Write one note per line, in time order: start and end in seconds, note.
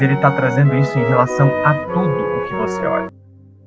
0.00 0.61 F#3
0.00 0.62 C#4
0.00 0.62 A#4
0.00 0.62 F#5
0.61 0.92 G#3
0.61 0.92 B3
0.61 1.23 G#4
0.61 1.25 E5
0.92 1.25 A#3
0.92 1.23 C#4
1.23 1.86 B3
1.23 1.85 D#4
1.23 1.54 F#4
1.23 1.86 D#5
1.54 2.47 B4
1.86 2.48 F3
1.86 2.49 G#4
1.86 3.09 C#5
2.49 3.09 F#3
2.49 2.78 F#4
2.49 3.09 A#4
2.78 3.09 E4